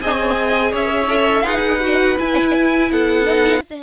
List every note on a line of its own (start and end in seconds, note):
0.00 0.72 C4
0.00 1.08 G#4
0.00 0.71 D#5
0.00 0.72 G#5
0.71 1.44 C#4
0.71 1.43 C#5
0.71 1.45 E5
1.08 1.44 A4
1.44 2.16 D#4
1.44 1.80 G#4
1.44 2.88 B4
1.44 2.18 F#5
1.80 2.16 F#4
2.17 3.25 E4
2.17 2.91 E4
2.17 2.91 G#5
2.91 3.61 B3
2.91 3.61 A4
2.91 3.61 F#5
3.28 3.61 D#4